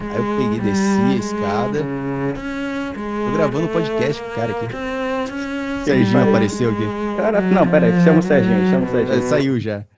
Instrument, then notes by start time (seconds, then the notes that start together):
cello
0.00 G#3
0.59 G3
1.17 G#3
1.77 C#3
2.35 C#4
2.95 G#3
3.52 A3
4.10 A#3
4.72 C4
5.29 C#4
5.90 G3
6.47 G#3
7.33 F#3
7.65 F3
8.22 F#3
8.81 B2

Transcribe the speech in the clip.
Aí eu peguei, desci a escada. Tô gravando um podcast com o cara aqui. Serginho apareceu aqui. Cara, não, pera aí, chama o Serginho, chama o Serginho. É, saiu já.